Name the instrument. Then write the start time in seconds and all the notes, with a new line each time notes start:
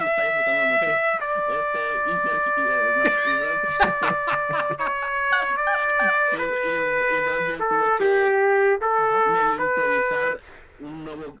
trumpet
0.00 E5
1.20 D5
4.78 C#5
5.56 D5
6.38 B4
7.59 A4
8.00 G4
8.81 A4
9.58 B4